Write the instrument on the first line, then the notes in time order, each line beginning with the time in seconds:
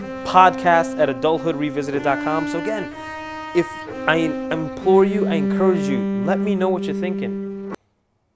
double bass
0.00 C4
1.97 D4
2.92 D#4
3.91 C4
4.81 G3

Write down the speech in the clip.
Podcast at adulthoodrevisited.com. So, again, if I implore you, I encourage you, let me know what you're thinking.